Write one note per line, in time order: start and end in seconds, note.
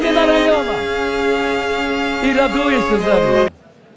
0.00 0.52 C4
0.00 0.49 D#4
0.00 2.48 G#4
0.00 0.50 D#5
0.49 2.48 C#4
0.49 2.97 C#4
0.49 2.98 F5
2.48 3.23 G#4
2.48 2.99 C#5
2.97 3.47 G#3
2.97 3.48 C5
2.97 3.48 D#5
3.23 3.48 F#4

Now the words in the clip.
mnie na ramiona. I raduje się ze mną.